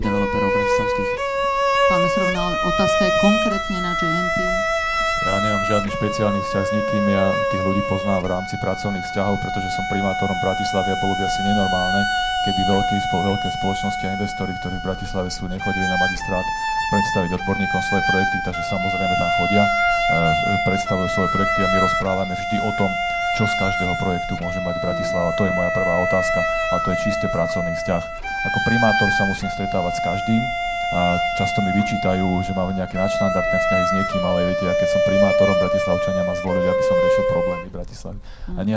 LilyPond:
\new Staff \with { instrumentName = "violin" } { \time 4/4 \tempo 4 = 51 b'4 cis''4 dis''4 e''4~ | e''4 cis''2 fis''4~ | fis''1~ | fis''4~ fis''16 g''8 a''4 g''4 f''16~ |
f''4.~ f''16 e''4 f''4~ f''16~ | f''8. e''2.~ e''16 | g''4 f''2. | e''4 d''2 c''4 | }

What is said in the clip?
developerov bratislavských. Pán Mesrovna, otázka je konkrétne na GNT. Ja nemám žiadny špeciálny vzťah s nikým, ja tých ľudí poznám v rámci pracovných vzťahov, pretože som primátorom Bratislavy a bolo by asi nenormálne, keby veľké, veľké spoločnosti a investori, ktorí v Bratislave sú, nechodili na magistrát predstaviť odborníkom svoje projekty, takže samozrejme tam chodia, e, predstavujú svoje projekty a my rozprávame vždy o tom, čo z každého projektu môže mať Bratislava. To je moja prvá otázka, ale to je čiste pracovný vzťah. Ako primátor sa musím stretávať s každým, a často mi vyčítajú, že mám nejaké nadštandardné vzťahy s niekým, ale viete, ja keď som primátorom Bratislavčania ma zvolili, aby som riešil problémy Bratislavy. A nie,